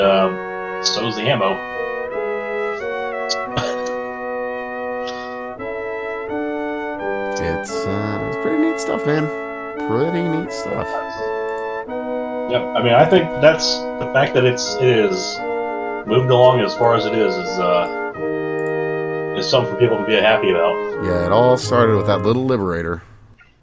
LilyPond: <<
  \new Staff \with { instrumentName = "trumpet" } { \time 4/4 \tempo 4 = 86 cis''2 dis''4 e''4 | fis''8 e''8 dis''2. | e''4 fis''4 g''4 e''4~ | e''2 fis''4 e''8 a''8~ |
a''4 fis''2.~ | fis''4 f''2 dis''4 | f''2 dis''2 | ais'4 c''4 ais'4 gis'4 | }
  \new Staff \with { instrumentName = "horn" } { \time 4/4 ais'2 b'2 | cis''4 b'2. | a'2 b'4 a'4~ | a'1 |
cis''4 b'2.~ | b'2 ais'8 gis'8 fis'4 | b'4 ais'8 gis'8 g'2 | ais'4 gis'4. g'8 dis'4 | }
  \new Staff \with { instrumentName = "trombone" } { \time 4/4 fis'2. gis'4 | fis'1 | e'4 d'2 cis'4~ | cis'2 d'4 e'4~ |
e'4 dis'2.~ | dis'2 d'4 dis'4~ | dis'4 d'4 ais2 | dis'2 cis'4 c'4 | }
  \new Staff \with { instrumentName = "tuba" } { \time 4/4 fis2 b8 ais8 gis4 | ais4 b2. | cis'4 d'4 g4 a4~ | a2 d'4 cis'4 |
a4 b2.~ | b4 gis4 ais4 b8 ais8 | gis4 ais4 dis2 | g4 gis4 dis4 gis,4 | }
>>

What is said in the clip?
uh, so's the ammo. It's uh, it's pretty neat stuff, man. Pretty neat stuff. Yep. I mean, I think that's the fact that it's it is moved along as far as it is is uh is something for people to be happy about. Yeah, it all started with that little liberator.